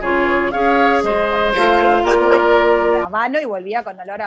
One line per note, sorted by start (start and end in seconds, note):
0.00 0.52 C#3
0.00 0.52 F4
0.00 0.51 G#4
0.00 0.51 C#5
0.51 1.03 C#4
0.51 1.54 G#4
0.51 1.03 C#5
0.51 1.02 F5
1.02 1.54 G#3
1.02 2.03 C5
1.02 1.53 D#5
1.56 2.03 A3
1.56 3.05 F4
1.56 2.05 F5
2.03 3.04 A#3
2.03 3.05 A#4
2.03 3.05 D5